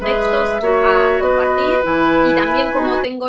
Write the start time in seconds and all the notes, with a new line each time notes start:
0.00 G#3 G#4 B4 E5
0.60 A#3 F#4 C#5
1.20 B3 B4 D#5
1.82 E3 E4 G#5
2.45 E4
2.73 D#4
2.80 F#4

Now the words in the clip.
textos, a compartir. Y también como tengo